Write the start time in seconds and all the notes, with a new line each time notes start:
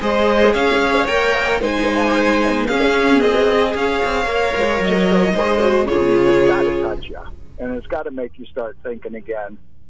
0.00 G#3 G#4 C5 D#5
0.53 C#4 C#5 F5
1.06 A#3 A#4 G5
1.60 G#3 D#4 C5 G#5
2.66 C#4 G#4 F5
3.20 C4 G#4 D#5
3.74 C#4 C#5 F5
4.04 C4
4.25 A#3 A#4
4.56 G#3
4.80 F#3 D#5
5.33 G#3 G#4 C5
5.59 F#4
5.87 C#3 F4 G#4 C#5